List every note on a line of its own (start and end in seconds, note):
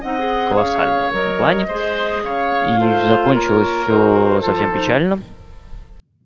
0.00 0.58 C4
0.00 0.17 D#4
0.00 0.55 D#5
0.00 0.56 F#5
0.18 1.12 G#4
0.56 1.12 C#4
0.56 1.66 C#5
0.56 1.11 F5
1.12 1.67 F#3
1.12 1.67 A#4
1.12 2.23 D#5
1.67 2.23 G#3
1.67 2.76 G#4
1.67 2.22 C5
2.23 2.78 C#3
2.23 2.79 C#5
2.23 3.33 F5
2.76 3.32 A3
2.76 3.86 F4
2.76 3.34 C5
3.32 3.87 A#3
3.32 4.41 A#4
3.32 3.88 C#5
3.88 4.43 D#3
3.88 4.42 F#4
3.88 4.98 C5
4.41 5.00 F3
4.41 4.68 F4
4.41 4.96 A4
4.68 4.96 D#4